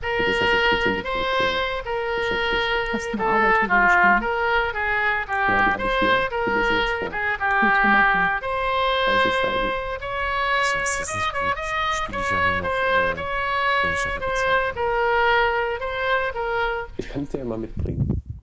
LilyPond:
\new Staff \with { instrumentName = "oboe" } { \time 4/4 \tempo 4 = 114 ais'2 c''4. ais'8~ | ais'2 a'4 f'4 | ais'4 gis'4 g'4 c''4 | ais'4. gis'8 g'2 |
c''2. cis''4~ | cis''4 dis''8 cis''8 dis''4 cis''4 | c''4 cis''2 c''4 | ais'2 c''4 ais'4 | }